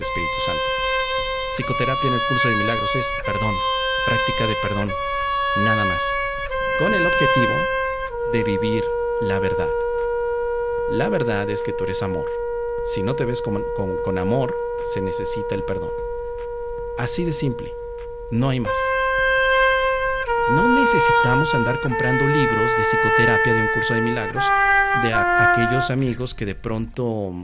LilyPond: \new Staff \with { instrumentName = "oboe" } { \time 4/4 \tempo 4 = 74 c''2 cis''2 | c''2 cis''2 | c''2 ais'2~ | ais'1~ |
ais'1~ | ais'2. c''4~ | c''4 ais'2 a'4~ | a'2 g'4 f'4 | }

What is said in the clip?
Espíritu Santo. Psicoterapia en el curso de milagros es perdón, práctica de perdón, nada más, con el objetivo de vivir la verdad. La verdad es que tú eres amor. Si no te ves con, con amor, se necesita el perdón. Así de simple, no hay más. No necesitamos andar comprando libros de psicoterapia de un curso de milagros de aquellos amigos que de pronto,